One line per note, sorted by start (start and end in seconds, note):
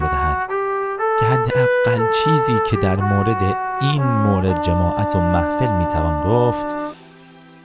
0.00 0.49 F#4
0.49 0.98 G4
0.98 1.48 A4
1.49 1.97 B4
1.97 2.72 A4
2.72 2.97 G4
3.00 3.97 F#4
3.97 4.46 C#4
4.47 6.94 D4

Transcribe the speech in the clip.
بدهد که حداقل چیزی که در مورد این مورد جماعت و محفل می‌توان گفت